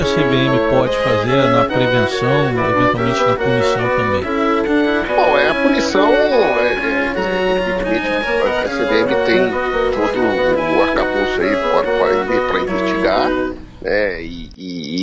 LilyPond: <<
  \new Staff \with { instrumentName = "oboe" } { \time 4/4 \tempo 4 = 142 cis''2 dis''4 e''4 | fis''4 cis''4 d''4 e''4 | fis''8 e''8 d''4 e''4 fis''4 | gis''2 fis''4 gis''4~ |
gis''4 ais''4. gis''4. | fis''8 f''4 fis''4 dis''4 e''8 | fis''4 gis''4 fis''4 e''4 | fis''8 e''8 dis''4 cis''4 b'4 | }
  \new Staff \with { instrumentName = "horn" } { \time 4/4 gis'4 cis''4 c''4 cis''4 | b'4 ais'4 b'4 ais'8 b'8 | cis''4 b'4 a'2 | d''4 cis''8 b'8 a'4 d''4 |
cis''2. c''8 cis''8 | dis''8 cis''2 b'4.~ | b'2. cis''4~ | cis''4 b'4 ais'4 fis'4 | }
  \new Staff \with { instrumentName = "cello" } { \time 4/4 e'2 gis'2 | fis'2. g'4 | fis'2 e'4 d'8 e'8 | fis'4 e'4 fis'2 |
f'4 fis'4 f'8 dis'4 ais'8~ | ais'8 gis'4 fis'2 gis'8 | fis'4 e'4 fis'4 gis'4 | fis'2 e'4 dis'4 | }
  \new Staff \with { instrumentName = "bassoon" } { \time 4/4 cis'4 a4 gis4 cis'4 | dis'8 e'8 fis'4 e'8 d'8 cis'8 b8 | ais4 b4 cis'4 d'4 | b4 cis'4 d'4 b4 |
cis'4 fis2 gis8 ais8 | b8 cis'8 b8 ais8 fis8 b8 ais8 gis8 | dis'8 b8 e'4 dis'4 cis'8 b8 | ais4 b4 fis4 b,4 | }
>>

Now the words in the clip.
a CVM pode fazer na prevenção, eventualmente na punição também? Bom, é a punição, é, é, é, evidentemente, a CVM tem todo o arcabouço aí para investigar né, e, e,